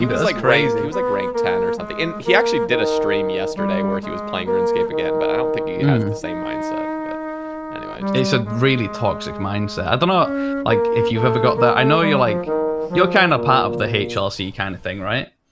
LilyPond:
\new Staff \with { instrumentName = "bassoon" } { \time 4/4 \tempo 4 = 135 gis4 ais4 b4 ais4 | gis4 ais4 dis2 | g4 gis4 ais4 dis4~ | dis2 dis'2~ |
dis'2 g4 gis4~ | gis2. cis'4 | ais4 a4 ais8 a8 g8 f8 | dis4 f4 ais,2 | }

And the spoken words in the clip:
He was like crazy. ranked, he was like ranked 10 or something. And he actually did a stream yesterday where he was playing RuneScape again, but I don't think he has Mm. the same mindset. But anyway, just, it's a really toxic mindset. I don't know, like if you've ever got that. I know you're like you're kind of part of the HLC kind of thing, right?